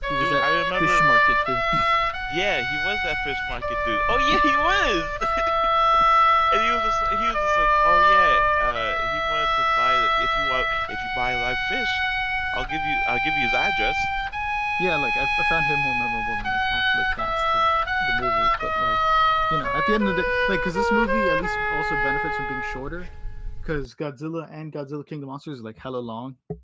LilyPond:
\new Staff \with { instrumentName = "oboe" } { \time 4/4 \tempo 4 = 84 cis''4 d''4 e''4 fis''4~ | fis''4 d''2~ d''16 e''8.~ | e''2~ e''16 d''4.~ d''16~ | d''16 e''2. fis''8.~ |
fis''4.~ fis''16 g''2~ g''16 | gis''2. fis''4 | e''4 fis''8 e''8 dis''4. cis''8 | b'4 ais'8 c''8 gis'2 | }